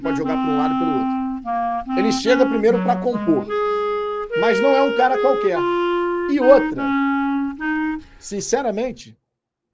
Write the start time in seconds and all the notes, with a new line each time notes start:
0.00 C#4
0.21 C4
1.43 A#3
1.85 C4
2.22 C#4
2.67 F#3
3.08 G#3
3.46 G#4
4.29 A#4
5.09 G#4
5.52 F4
6.38 D#4
6.73 C#4
7.57 D#4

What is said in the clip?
pode jogar para um lado e pelo outro. Ele chega primeiro para compor, mas não é um cara qualquer. E outra, sinceramente,